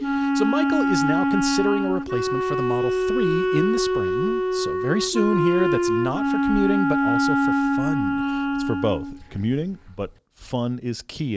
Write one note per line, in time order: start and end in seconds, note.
0.00 2.03 C#4
2.07 5.12 F#4
5.12 6.11 F4
6.11 9.16 C#4